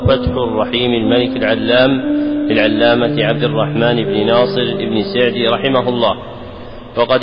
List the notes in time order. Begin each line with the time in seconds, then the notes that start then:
0.00 B3
1.02 C4
2.00 D4
3.00 D3
4.00 G3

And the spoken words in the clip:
فتح الرحيم الملك العلام للعلامة عبد الرحمن بن ناصر بن سعدي رحمه الله. وقد